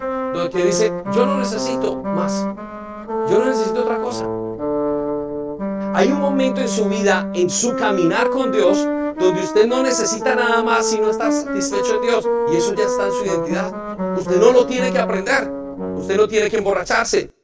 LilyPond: \new Staff \with { instrumentName = "bassoon" } { \time 4/4 \tempo 4 = 118 c'4 f4 g4 c4 | g4 gis4 a2 | a,4 d2 g4~ | g2. c'4 |
b8 c'8 d'4 dis'4 e'4 | a2 d'8 cis'8 b4 | ais4 b4 e8 fis8 gis8 fis8 | f8 cis8 fis4 cis4 fis,4 | }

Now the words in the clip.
donde que dice, yo no necesito más, yo no necesito otra cosa. Hay un momento en su vida, en su caminar con Dios, donde usted no necesita nada más si no está satisfecho en Dios. Y eso ya está en su identidad. Usted no lo tiene que aprender. Usted no tiene que emborracharse.